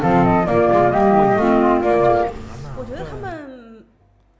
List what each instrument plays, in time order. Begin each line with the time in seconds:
0.00 double bass F3, clarinet C4, flute A4 F5
0.24 flute D#5
0.44 clarinet A#3, double bass A#3, flute F4 D5
0.71 double bass G#3
0.89 double bass G3, flute G4 D#5
1.36 double bass A3, clarinet C4, flute F4
1.82 double bass A#3, clarinet A#3, flute D5